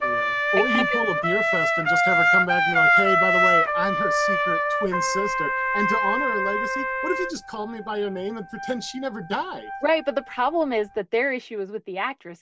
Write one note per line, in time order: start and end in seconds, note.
0.01 1.22 D5
1.22 1.84 E5
1.85 2.46 F5
2.48 2.74 G5
2.74 3.04 F5
3.04 3.65 E5
3.66 4.89 D5
4.91 7.34 C5
7.34 10.98 G5